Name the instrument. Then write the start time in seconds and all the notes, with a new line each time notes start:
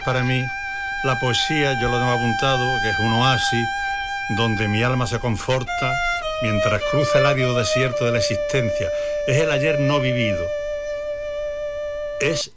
violin
0.00 G5
5.66 F5
6.21 D#5
6.80 D5
7.37 D#5
7.91 D5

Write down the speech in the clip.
para mí la poesía, yo lo tengo apuntado, que es un oasis donde mi alma se conforta mientras cruza el árido desierto de la existencia. Es el ayer no vivido. Es